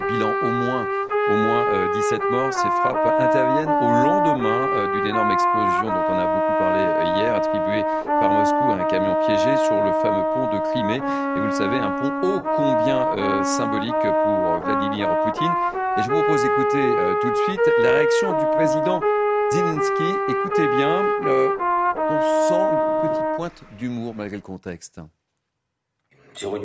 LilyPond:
\new Staff \with { instrumentName = "trombone" } { \time 4/4 \tempo 4 = 82 g'4. gis'4. g'8 f'8 | dis'4 d'4 g'4 f'4 | dis'2. d'4 | dis'2. cis'4~ |
cis'4 dis'4 cis'4 dis'4 | cis'8 dis'8 f'8 fis'8 gis'2 | ais'4 dis'4 gis'4 g'4 | gis'4 g'8 f'8 dis'2 | }